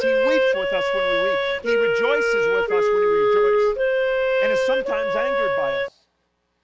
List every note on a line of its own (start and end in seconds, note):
0.00 0.53 C5
0.53 1.60 C#5
1.64 2.68 A#4
2.68 3.75 G#4
3.75 4.83 C5
4.84 5.88 C#5